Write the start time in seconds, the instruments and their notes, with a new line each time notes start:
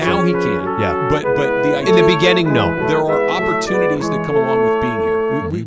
0.00 tuba F3, trombone C#4, horn G#4, trumpet C#5
0.33 trumpet B4
0.61 tuba F#3, horn F#4, trumpet A4
1.20 tuba G#3, trombone B3, horn E4, trumpet B4
1.81 trombone A3, tuba A3, trumpet C#5
2.44 tuba E3, trombone G#3, trumpet B4
2.77 tuba F#3, trombone A3
3.04 tuba G#3, trombone B3, trumpet E5
3.37 tuba F#3, trombone A3
3.66 tuba G#3, trombone B3, trumpet D5
3.96 tuba E3, trombone G#3, trumpet C#5
4.28 tuba A3, trombone A3